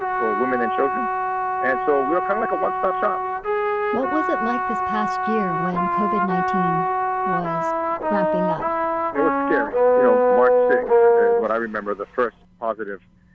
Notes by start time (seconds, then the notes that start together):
0.00 F#4
3.43 G#4
4.02 F#4
5.75 F4
6.28 F#4
7.43 E4
8.01 D#4
8.60 E4
9.14 C#4
9.71 B3
10.87 A#3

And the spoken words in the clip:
for women and children. And so we're kind of like a one-stop shop. What was it like this past year when COVID 19 was ramping up? It was scary. You know, March 6th is what I remember, the first positive.